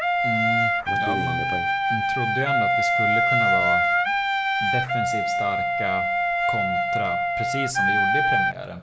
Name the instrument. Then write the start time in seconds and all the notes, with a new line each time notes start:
trumpet
0.00 F5
0.86 G5
2.45 F5
4.05 G5
4.88 F5
7.74 G5